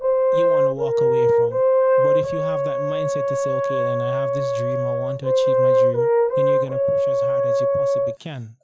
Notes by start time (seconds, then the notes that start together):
0.00 C5
0.77 A#4
1.51 C5
2.23 C#5
5.22 C5
5.93 A#4
6.29 C5
6.68 C#5